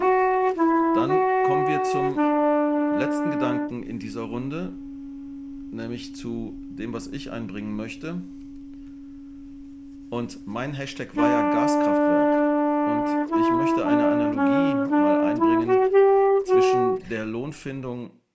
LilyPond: \new Staff \with { instrumentName = "saxophone" } { \time 4/4 \tempo 4 = 113 fis'4 e'4 fis'2 | d'2. cis'4~ | cis'1~ | cis'1~ |
cis'1~ | cis'4 d'2.~ | d'4 e'4 d'4 cis'4 | d'4 e'8 fis'8 g'4 fis'4 | }